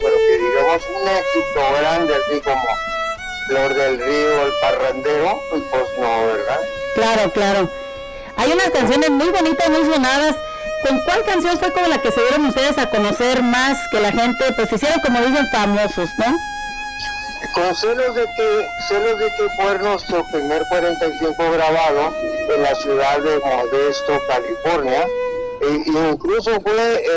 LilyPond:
\new Staff \with { instrumentName = "violin" } { \time 4/4 \tempo 4 = 75 a'8 b'8 cis''4 d''4 e''4 | fis''4 e''8 d''8 cis''2~ | cis''2~ cis''8 b'4 cis''8~ | cis''8 dis''2 cis''4 dis''8~ |
dis''8 f''2 g''4 gis''8~ | gis''2~ gis''8 f''4.~ | f''4 fis''2 dis''4~ | dis''4 cis''2 b'4 | }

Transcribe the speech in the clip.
pero que digamos un éxito grande, así como Flor del Río, El Parrandero, pues no, ¿verdad? Claro, claro. Hay unas canciones muy bonitas, muy sonadas. ¿Con cuál canción fue con la que se dieron ustedes a conocer más que la gente, pues se hicieron como dicen famosos, ¿no? Con celos de que, celos de que fue nuestro primer 45 grabado en la ciudad de Modesto, California, e incluso fue